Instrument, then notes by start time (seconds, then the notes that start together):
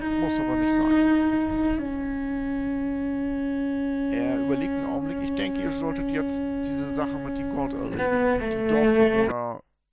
cello
0.00 D#4
1.78 C#4
7.98 B3
8.40 A3